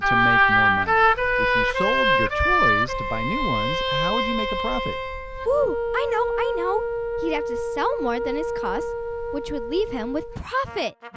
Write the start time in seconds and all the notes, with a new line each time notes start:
0.01 G4
0.86 A4
1.17 B4
1.74 C5
2.29 D5
2.88 C5
5.47 A#4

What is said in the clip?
to make more money? If you sold your toys to buy new ones, how would you make a profit? Ooh, I know, I know. He'd have to sell more than his cost, which would leave him with profit.